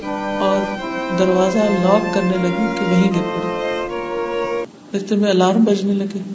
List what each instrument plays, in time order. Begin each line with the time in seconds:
0.00 bassoon G3, saxophone D4, violin B4 G5
0.77 bassoon C4, saxophone E4, violin C5
1.53 bassoon F3, saxophone F4, violin A5
2.32 bassoon C#4, violin A#4 F5
3.10 bassoon A3, violin C5 D#5
3.88 bassoon A#3, violin A#4 C#5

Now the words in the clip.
اور دروازہ لاک کرنے لگی کہ وہیں گر پڑی۔ رشتے میں الارم بجنے لگے